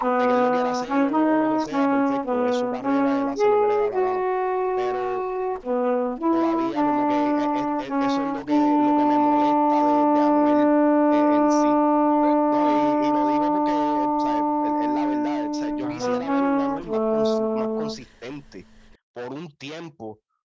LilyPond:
\new Staff \with { instrumentName = "saxophone" } { \time 4/4 \tempo 4 = 107 b4. cis'8 dis'4 cis'4 | b4 cis'4 gis'4 fis'4~ | fis'2 b4 e'4 | d'2 cis'4 d'4~ |
d'1~ | d'1~ | d'1~ | d'8 b8 cis'4 a2 | }